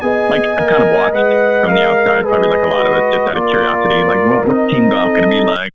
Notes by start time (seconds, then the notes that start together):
0.00 B3 G#4 D#5 G#5
0.57 A#3 A#4
1.12 G#3 B4 F#5
1.67 A#4 F5
2.22 G#4 B4 D#5
2.78 F#4
3.33 A#3 F4 A#4 D5
4.44 C4 D#4 D#5
5.01 A4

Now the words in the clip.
like I've kind of watched from the outside, probably like a lot of us, just out of curiosity. Like, well, what's team golf going to be like?